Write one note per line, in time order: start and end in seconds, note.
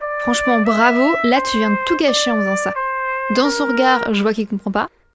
0.00 0.65 D5
0.65 1.34 E5
1.34 2.03 C5
2.06 2.75 D5
2.75 3.43 C5
3.43 4.12 A#4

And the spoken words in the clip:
Franchement, bravo, là tu viens de tout gâcher en faisant ça. Dans son regard, je vois qu'il comprend pas